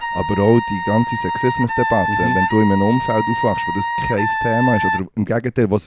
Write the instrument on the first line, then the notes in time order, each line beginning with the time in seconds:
trumpet
0.00 A#5
1.68 A5
2.49 A#5
4.16 A5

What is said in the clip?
aber auch die ganze Sexismusdebatte. Mhm. Wenn du in einem Umfeld aufwachst, wo das kein Thema ist, oder im Gegenteil, was